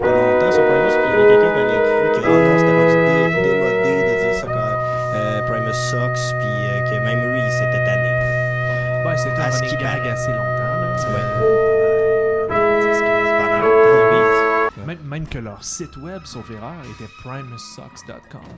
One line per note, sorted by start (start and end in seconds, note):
0.00 0.53 B3
0.00 2.23 D#4
0.00 1.11 F#4
0.00 2.22 B4
0.53 1.09 A#3
1.11 2.22 G#3
1.11 1.68 G#4
1.68 2.23 A#4
2.22 3.35 E3
2.22 3.32 G#4
2.22 3.33 B4
2.22 4.44 E5
3.32 4.46 F#3
3.32 12.48 F#4
3.32 4.43 A#4
4.43 11.38 B2
4.43 13.60 B4
4.43 12.50 D#5
11.38 12.49 A3
12.48 13.60 G#3
12.48 14.69 E4
12.48 13.61 E5
13.60 14.69 A3
13.60 14.69 A4
13.60 14.69 C#5